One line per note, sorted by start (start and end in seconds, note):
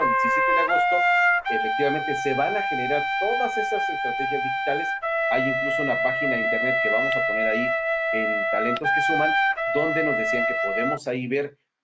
0.00 0.68 C5
0.68 1.40 F5
1.45 5.01 G5
5.01 8.81 E5
8.83 9.55 G5
9.56 10.97 E5